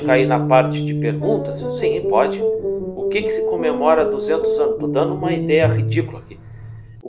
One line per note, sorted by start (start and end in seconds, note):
0.00 1.20 D3
1.20 1.37 D4
1.37 1.57 C#4
1.61 1.79 B3
1.79 1.99 A3
2.01 2.38 G3
2.38 2.58 A3
2.61 2.79 G3
2.79 2.99 F#3
2.99 3.19 G3
3.20 3.57 A3
3.57 3.97 B3
3.99 4.39 G#3
4.39 4.78 A3
4.78 5.18 D3
5.20 5.60 E3
5.61 6.01 A2